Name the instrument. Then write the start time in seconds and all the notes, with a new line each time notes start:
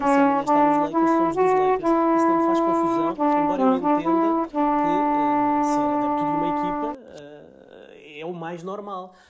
saxophone
0.00 C#4
0.44 D4
0.90 E4
1.33 F#4
1.78 E4
3.15 D4
3.56 C4
3.80 D4
4.01 E4
4.50 D4